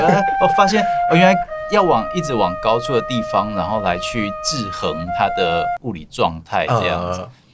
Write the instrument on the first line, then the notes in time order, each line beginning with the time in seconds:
flute
0.00 G5
0.73 F5
1.47 D#5
5.06 F5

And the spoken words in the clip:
哎，我发现哦，原来要往一直往高处的地方，然后来去制衡它的物理状态这样子。